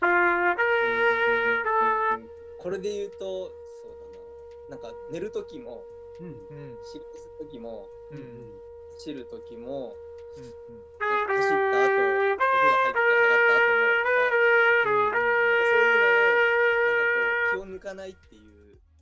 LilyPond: \new Staff \with { instrumentName = "trumpet" } { \time 4/4 \tempo 4 = 109 f'4 ais'2 a'4 | ais'1~ | ais'1~ | ais'1~ |
ais'1 | gis'8 g'2 c''4 ais'8~ | ais'4. b'8 ais'4 gis'8 ais'8~ | ais'1 | }